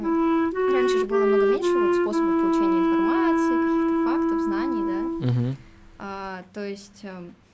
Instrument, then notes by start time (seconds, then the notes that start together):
clarinet
0.00 E4
0.52 F#4
1.09 G4
1.58 F4
2.09 E4